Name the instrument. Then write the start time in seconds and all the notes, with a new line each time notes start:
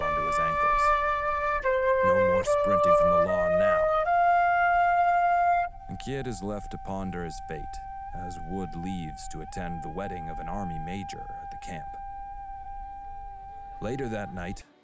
flute
0.00 D5
1.63 C5
2.45 D5
3.26 D#5
4.05 F5
5.66 G5